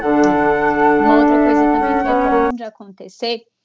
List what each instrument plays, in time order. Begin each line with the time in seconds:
0.00 bassoon D3, clarinet D4, flute A4 F#5
1.02 bassoon D4
1.27 flute E5
1.54 flute F#5
1.80 bassoon C#4
2.03 bassoon B3, clarinet C#4, flute C#5
2.29 bassoon A#3